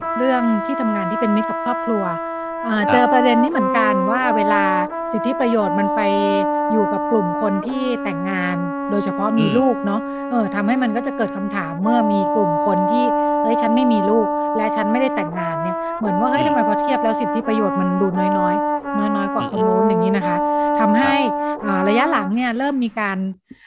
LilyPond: \new Staff \with { instrumentName = "trombone" } { \time 4/4 \tempo 4 = 86 e'1 | d'4 c'4 d'4 e'4 | d'2. cis'4~ | cis'1~ |
cis'4 d'2.~ | d'2 e'4 d'4~ | d'4 cis'4 d'4 cis'4 | a4 d'2 cis'4 | }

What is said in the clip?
เรื่องที่ทำงานที่เป็นมิตรกับครอบครัวเจอประเด็นนี้เหมือนกันว่าเวลาสิทธิประโยชน์มันไปอยู่กับกลุ่มคนที่แต่งงานโดยเฉพาะมีลูกเนาะเออทำให้มันก็จะเกิดคำถามเมื่อมีกลุ่มคนที่เอ้ยฉันไม่มีลูก และฉันไม่ได้แต่งงานเนี่ยเหมือนว่าเฮ้ยทำไมพอเทียบแล้วสิทธิประโยชน์มันดูน้อยๆ น้อยๆ กว่าคนนู้นอย่างนี้นะคะทำให้ระยะหลังเนี่ยเริ่มมีการ